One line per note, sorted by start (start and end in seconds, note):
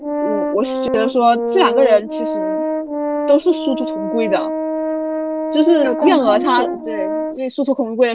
0.00 0.57 D4
0.57 1.13 C4
1.18 2.01 A#3
2.01 2.85 D#4
2.85 3.40 D4
3.40 6.23 D#4
6.27 6.78 F4
6.78 7.35 D#4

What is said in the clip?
我我是觉得说，这两个人其实都是殊途同归的。就是燕娥，她对对殊途同归。